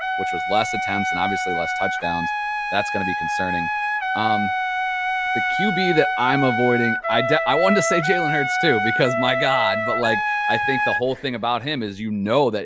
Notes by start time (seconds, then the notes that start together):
0.00 F#5
2.01 G#5
4.00 F#5
7.03 E5
8.02 F#5
9.03 E5
10.02 G#5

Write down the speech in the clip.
which was less attempts and obviously less touchdowns, that's going to be concerning. Um, the QB that I'm avoiding, I de- I wanted to say Jalen Hurts too because my God, but like I think the whole thing about him is you know that